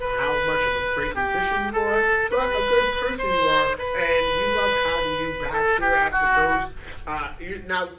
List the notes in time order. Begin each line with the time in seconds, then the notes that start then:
0.00 B4
1.14 G4
1.72 A4
2.30 B4
3.18 C5
3.78 B4
5.52 A4
5.80 G4
6.11 F#4